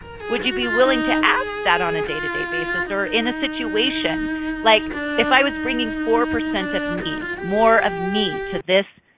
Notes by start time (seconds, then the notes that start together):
0.01 A#4
0.20 G#4
0.42 F#4
0.62 F4
0.82 D#4
1.24 G#4
2.06 F4
2.85 D#4
4.93 D4
5.33 D#4
6.58 D4
7.01 D#4
7.21 F4
7.37 G4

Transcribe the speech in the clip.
would you be willing to ask that on a day to day basis or in a situation like if I was bringing 4% of me, more of me to this